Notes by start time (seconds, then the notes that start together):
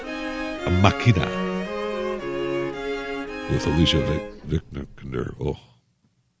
0.00 C4 D#4 D#5 G#5
0.58 C#4 F4 F5
0.82 G#4 C#5
1.13 F#3 A#4 D#5
1.65 G#3 G#4 C5
1.92 F#4
2.18 C#3 F4 G#4 C#5
2.73 C#4 F5
3.27 C4 D#4 G#5
3.56 A#4
3.79 G#3 C5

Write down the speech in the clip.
A machina with Alicia Vikander. Oh,